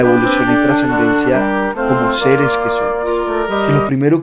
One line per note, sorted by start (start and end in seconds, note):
0.00 0.22 B3
0.00 1.74 D4
0.00 0.87 G4
0.00 0.43 B4
0.22 0.44 C4
0.44 0.88 D4
0.44 1.31 A4
0.87 1.32 D3
0.87 1.30 F#4
1.31 1.73 G3
1.31 1.74 G4
1.31 1.75 A#4
1.73 2.16 A3
1.73 2.18 C4
1.73 3.05 F4
1.73 2.19 C5
2.18 3.02 A#3
2.18 3.26 A#3
2.18 3.48 D5
3.02 3.45 F4
3.02 3.89 A#4
3.26 3.48 A3
3.46 3.89 G3
3.46 3.89 G4
3.46 3.89 D#5